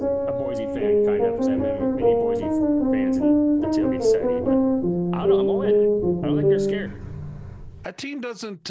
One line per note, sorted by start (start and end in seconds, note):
0.00 0.79 C#4
0.79 1.19 G#3
1.19 1.38 A#3
1.38 1.58 C4
1.59 1.79 C#4
1.79 1.99 C4
2.00 2.41 A#3
2.41 2.60 D#4
2.60 2.80 D4
2.80 3.20 C4
3.20 3.60 D4
3.62 3.82 D#4
3.83 3.99 C4
3.99 4.20 A3
4.22 4.42 B3
4.45 4.82 C4
4.82 5.22 F3
5.23 5.61 G3
5.61 6.02 G#3
6.02 6.21 F3
6.21 6.41 D3
6.41 6.81 G3